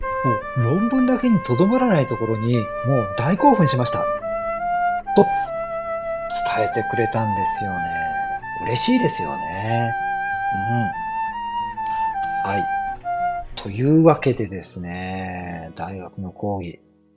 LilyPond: \new Staff \with { instrumentName = "flute" } { \time 4/4 \tempo 4 = 143 c''4 d''2 c''4~ | c''2 d''2 | c''4 d''4 e''4 f''4 | g''4 e''2 f''4 |
g''4 a''4 g''2 | a''2. g''4~ | g''2 a''4 ais''4 | a''4 g''2 f''4 | }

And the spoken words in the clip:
もう論文だけにとどまらないところにもう大興奮しました。と伝えてくれたんですよね。嬉しいですよね。うん。はい。というわけでですね、大学の講義、